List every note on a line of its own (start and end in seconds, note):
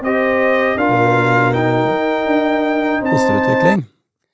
0.00 0.75 C4
0.00 0.79 G4
0.00 0.78 C5
0.00 0.78 D#5
0.76 1.51 D4
0.76 1.54 F4
0.76 3.00 A#4
0.76 1.53 F5
1.53 2.25 D#4
1.53 3.76 D#4
1.53 3.03 G5
2.25 3.00 D4
3.00 3.76 C4
3.00 3.75 C5
3.00 3.76 A5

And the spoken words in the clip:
eh, fosterutvikling.